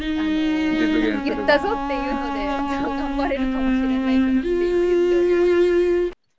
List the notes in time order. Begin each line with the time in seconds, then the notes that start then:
0.00 D#4
1.12 C#4
3.35 C4
4.43 F4